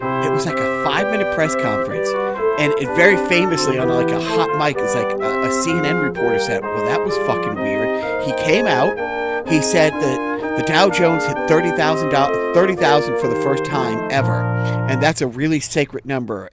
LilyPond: <<
  \new Staff \with { instrumentName = "trumpet" } { \time 4/4 \tempo 4 = 127 c''4 e''4 g''4 e''4 | d''4 c''4 b'4 a'4 | g'4 c''4 d''4 e''4 | f''4 g''4 c''4 d''4 |
dis''4 f''8 g''8 gis''4 g''4 | gis''2 g''4 f''4 | g''4 dis''2 d''4 | c''2 ais'2 | }
  \new Staff \with { instrumentName = "horn" } { \time 4/4 g'4 c''4 d''4 c''4 | b'4 a'4 g'4 fis'4 | e'4. a'8 g'2 | gis'4 ais'4 gis'2 |
g'4 c''2 ais'4 | gis'4 ais'2~ ais'8 gis'8 | g'2 f'2 | g'4 f'8 dis'8 d'2 | }
  \new Staff \with { instrumentName = "trombone" } { \time 4/4 e'4 g'2.~ | g'8 fis'8 e'4 d'4. c'8 | b4 a8 f'8 b4 c'4~ | c'4 ais4 dis'4 f'4 |
dis'2. d'4 | dis'4 f'4 dis'4 d'4~ | d'4 c'2 ais4~ | ais4 a4 f2 | }
  \new Staff \with { instrumentName = "tuba" } { \time 4/4 c4 c'4 b4 c'4 | g4 a4 b8 c'8 d'8 d8 | e4 a4 g4 c'4 | f4 g4 gis4 g8 f8 |
c'4 ais4 gis4 ais4 | c'4 d'4 dis'4 ais4 | b4 c'4 a4 ais4 | dis4 f4 ais,2 | }
>>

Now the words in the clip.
it was like a five minute press conference, and it very famously on like a hot mic, it was like a, a CNN reporter said, "Well, that was fucking weird." He came out he said that the Dow Jones hit 30,000 30, for the first time ever. And that's a really sacred number.